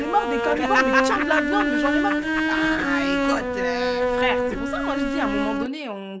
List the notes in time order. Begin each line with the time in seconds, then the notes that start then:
0.00 A#3
0.58 C4
1.13 D4
2.22 D#4
2.81 C#4
3.38 B3
4.54 C#4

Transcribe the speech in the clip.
ai marre des carnivores, mais tiens de la viande, mais j'en ai marre. Ah, écoute, euh, frère, c'est pour ça, moi je dis, à un moment donné, on